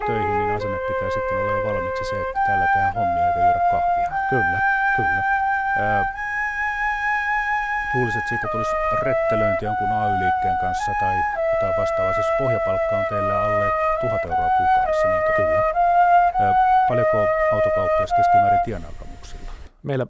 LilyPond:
\new Staff \with { instrumentName = "flute" } { \time 4/4 \tempo 4 = 103 gis'4 c''2. | g''4 f''2 g''4~ | g''2~ g''8 gis''4.~ | gis''2~ gis''8 dis''4 e''8~ |
e''8 fis''2 gis''4 e''8~ | e''2~ e''8 dis''4. | e''8 fis''4 dis''4. f''4 | fis''4 dis''2 f''4 | }